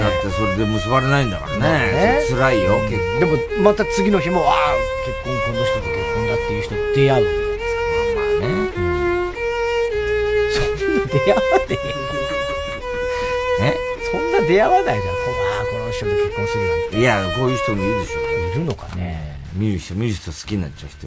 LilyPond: \new Staff \with { instrumentName = "violin" } { \time 4/4 \tempo 4 = 103 c''8 cis''8 dis''4. cis''16 c''16 ais'4 | c''4 ais'4 gis'8 ais'8 c''4~ | c''4 cis''8 c''8 ais'4. gis'8~ | gis'4 ais'4 gis'8 fis'8 f'4 |
ais'4 gis'4. g'8 c''4 | cis''2 b'2 | ais'4 b'2~ b'8 gis'8 | ais'4 dis''4 cis''8 b'8 ais'4 | }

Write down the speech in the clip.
だってそれで結ばれないんだからね。それ辛いよ、結構。でも、また次の日も、ああ、結婚、この人と結婚だっていう人と出会うわけじゃないですか。まあまあね。そんな出会わねえよ。え？そんな出会わないじゃん。こああ、この人と結婚するなんて。いや、こういう人もいるでしょ。いるのかね。見る人、見る人好きになっちゃう人。